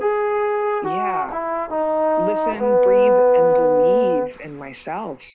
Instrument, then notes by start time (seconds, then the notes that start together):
trombone
0.00 G#4
0.84 F#4
1.32 E4
1.69 D#4
2.59 B3